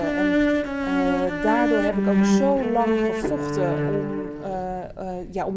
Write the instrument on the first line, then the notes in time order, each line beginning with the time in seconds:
cello
0.00 D4
0.65 C#4
1.28 D4
1.91 G3
2.61 A3
3.23 D3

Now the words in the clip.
En uh, daardoor heb ik ook zo lang gevochten om, uh, ja, om